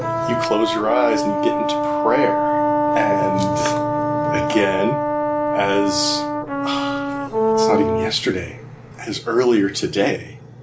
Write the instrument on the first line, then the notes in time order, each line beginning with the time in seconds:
trombone
0.00 E4
0.84 D4
6.47 C#4
7.30 A3